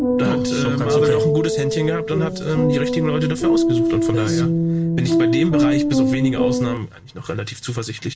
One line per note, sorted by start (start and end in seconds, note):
0.00 0.84 B3
0.84 2.10 A3
2.12 2.54 F#3
2.54 3.39 B3
3.41 4.24 E4
4.24 5.07 E3
5.07 5.50 E4
5.50 5.91 D4
5.91 6.33 C4
6.36 6.77 B3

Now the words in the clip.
da Oh, hat äh, Marvel doch ein gutes Händchen gehabt und hat ähm, die richtigen Leute dafür ausgesucht. Und von Das- daher bin ich bei dem Bereich bis auf wenige Ausnahmen eigentlich noch relativ zuversichtlich.